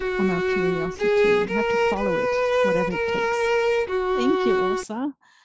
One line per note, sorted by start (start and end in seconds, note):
0.00 0.95 F#4
0.99 1.47 G#4
1.47 1.96 A#4
1.97 2.90 B4
2.90 3.87 A#4
3.87 4.83 F#4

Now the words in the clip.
on our curiosity. We have to follow it, whatever it takes. Thank you, Åsa.